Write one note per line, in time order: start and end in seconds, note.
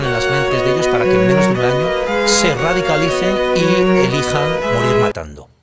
0.00 0.52 A#3
0.00 2.05 F#4
0.00 0.77 C#5
0.00 0.50 F#5
0.50 1.04 B3
0.50 1.01 D#5
0.80 1.28 B4
1.04 1.55 F#3
1.04 1.55 C#5
1.28 1.54 A#4
1.54 1.81 B3
1.54 2.56 B4
1.54 2.06 D#5
1.81 2.07 A#3
2.05 2.53 G#3
2.05 2.54 G#4
2.05 2.56 F5
2.53 3.04 A#3
2.53 4.59 F#4
2.53 3.33 C#5
2.53 2.81 F#5
2.83 3.07 F5
3.07 3.59 B3
3.07 3.58 D#5
3.35 3.85 B4
3.59 4.08 F#3
3.59 4.09 C#5
3.85 4.10 A#4
4.08 4.34 B3
4.08 5.12 B4
4.08 4.60 D#5
4.36 4.62 A#3
4.61 5.12 G#3
4.61 5.12 G#4
4.61 5.12 E5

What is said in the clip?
en las mentes de ellos para que en menos de un año se radicalicen y elijan morir matando?